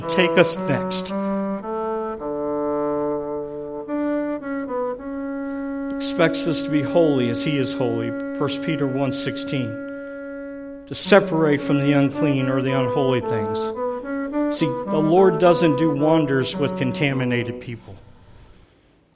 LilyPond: \new Staff \with { instrumentName = "bassoon" } { \time 4/4 \tempo 4 = 109 e4 fis4 g4 a4 | d2. d'4 | cis'8 b8 cis'2.~ | cis'1~ |
cis'1 | fis4 cis'4 d'8 cis'8 b4 | a4 b8 cis'8 d'8 b8 g8 a8 | b4 e4 fis4 b,4 | }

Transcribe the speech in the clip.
take us next? He expects us to be holy as he is holy 1 peter 1.16 to separate from the unclean or the unholy things see the lord doesn't do wonders with contaminated people